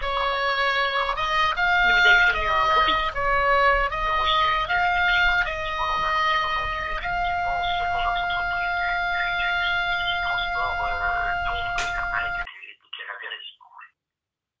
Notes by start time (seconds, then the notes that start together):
0.01 C#5
1.15 D#5
1.56 F5
2.33 D#5
3.14 C#5
3.90 D#5
4.68 F5
5.45 D#5
7.02 F5